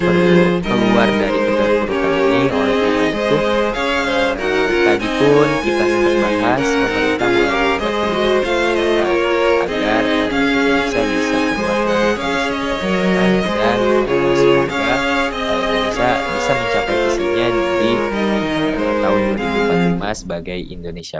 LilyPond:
<<
  \new Staff \with { instrumentName = "violin" } { \time 4/4 \tempo 4 = 96 c''4 dis''4 c''4 cis''4 | dis''2 f''4 fis''4 | gis''2~ gis''8 fis''4 f''8~ | f''8 dis''4 f''8 dis''8 cis''4 dis''8~ |
dis''8 f''4 gis''4. fis''8 f''8 | dis''2~ dis''8 cis''4 f''8~ | f''8 dis''4 f''2 cis''8~ | cis''4 dis''4 c''4 f''4 | }
  \new Staff \with { instrumentName = "violin" } { \time 4/4 gis'4 ais'4. gis'8 g'4 | gis'4 c''4 cis''8 c''8 ais'4 | dis''8 cis''8 c''4. ais'4 gis'8 | ais'8 c''2 ais'4 gis'8~ |
gis'2~ gis'8 c''4 cis''8~ | cis''4. c''4 gis'4 cis''8~ | cis''8 dis''4 cis''4. c''8 ais'8~ | ais'2. gis'4 | }
  \new Staff \with { instrumentName = "viola" } { \time 4/4 f'4 dis'2 cis'4 | c'8 dis'8 gis'2 fis'8 f'8 | dis'4 f'4 dis'8 cis'8 dis'8 f'8 | g'8 gis'8 fis'8 f'2 dis'8~ |
dis'8 cis'4 dis'4 gis'4.~ | gis'8 ais'4 gis'8 fis'8 f'4 gis'8~ | gis'2~ gis'8 ais'8 f'4~ | f'4 dis'2 c'4 | }
  \new Staff \with { instrumentName = "cello" } { \time 4/4 f4 g4 gis4 ais4 | c'4 gis4 cis'4 dis'8 cis'8 | c'8 ais8 gis4. ais8 c'8 cis'8~ | cis'8 gis4 a4 ais4 c'8~ |
c'8 cis'4 c'4 gis4 cis'8~ | cis'8 fis4 gis4 cis4 cis'8~ | cis'8 c'4 cis'8 b8 ais8 a8 ais8~ | ais8 gis8 g8 dis8 gis8 g8 gis8 f8 | }
>>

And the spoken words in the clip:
perlu keluar dari keterpurukan ini. Oleh karena itu Uh, tadi pun kita sempat bahas pemerintah mulai membuat kebijakan-kebijakan agar uh, Indonesia bisa keluar dari kondisi keterpurukan dan uh, semoga uh, Indonesia bisa mencapai visinya di uh, tahun 2045 sebagai Indonesia